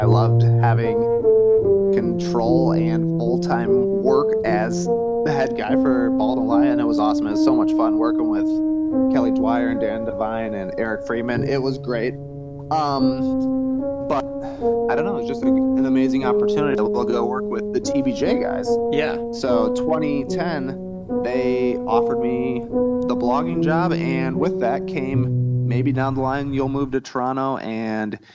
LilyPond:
\new Staff \with { instrumentName = "tuba" } { \time 4/4 \tempo 4 = 74 ais,4 ais8 a8 g8 f8 e4 | f8 g8 a8 f8 ais4 c'4 | d'4 dis'2 c'4 | cis'2 cis2 |
c'4 cis'4 ais4 c'4 | gis2 cis'8 b8 ais4 | b4 fis4 b4 ais4 | b4 e4 fis4 b,4 | }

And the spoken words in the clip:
I loved having control and full time work as the head guy for Ball Don't Lie. It was awesome. It was so much fun working with Kelly Dwyer and Dan Devine and Eric Freeman. It was great. Um, but I don't know, it was just a, an amazing opportunity to go work with the TBJ guys. Yeah. So 2010, they offered me the blogging job, and with that came maybe down the line you'll move to Toronto and